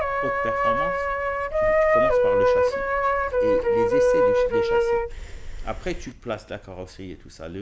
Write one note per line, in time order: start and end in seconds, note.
0.00 1.50 C#5
1.51 2.09 D#5
2.09 2.69 B4
2.70 3.30 C#5
3.31 3.61 B4
3.62 3.89 A#4
3.89 4.49 B4
4.50 5.10 A#4